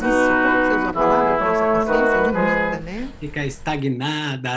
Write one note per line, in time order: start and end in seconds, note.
0.00 0.93 B2
0.00 0.93 D#4
0.00 0.92 F#4
0.00 0.93 B4
0.93 1.40 E3
0.93 1.39 B3
0.93 1.85 E4
0.93 1.38 G#4
1.38 2.32 A3
1.38 1.86 A3
1.38 1.84 C#5
1.85 2.32 D#3
1.85 2.32 F#4
1.85 2.77 B4
2.32 2.79 F3
2.32 2.78 G#3
2.32 2.80 G#4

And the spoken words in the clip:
isso? Como que você usou a palavra com a nossa consciência? Limita, né? Fica estagnada,